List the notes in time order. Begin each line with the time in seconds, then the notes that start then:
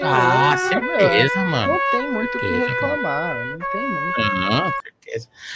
0.00 F#4
0.80 B4
1.61 C#5
1.98 B4
3.61 C#5